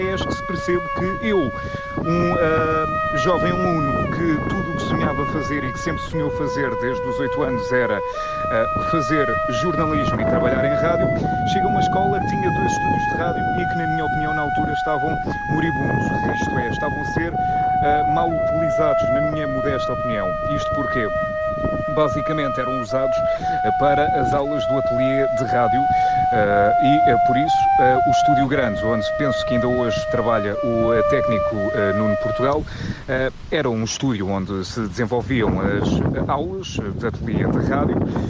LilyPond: \new Staff \with { instrumentName = "flute" } { \time 4/4 \tempo 4 = 59 cis''2 dis''2 | cis''2 b'2 | dis''2 e''4 fis''4 | gis''4 fis''2 gis''4~ |
gis''4 fis''4 e''4 dis''4~ | dis''2~ dis''8 e''8 fis''4 | e''4 fis''4 f''4 g''8 f''8 | dis''2 d''4 dis''4 | }